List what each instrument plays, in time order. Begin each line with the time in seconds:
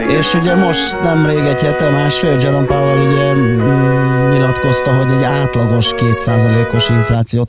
0.00 double bass C#4, viola F4, oboe G#4, trumpet C#5
0.22 double bass B3, viola D#4
0.44 double bass A#3, viola C#4, oboe F#4, trumpet F#5
0.67 oboe G#4
0.89 double bass F#3, viola F#4, oboe A#4
1.33 double bass B3, oboe B4, trumpet D#5
2.68 double bass A#3, trumpet C#5, oboe C#5
3.58 double bass B3, oboe B4, trumpet D#5
5.82 double bass A#3, trumpet C#5, oboe C#5
6.26 double bass B3, oboe B4, trumpet D#5
6.49 double bass A#3
6.70 double bass G#3, viola G#4, trumpet E5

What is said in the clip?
igen. És ugye most nemrég egy hete, másfél Jerome Powell ugye mm, nyilatkozta, hogy egy átlagos 2%-os inflációt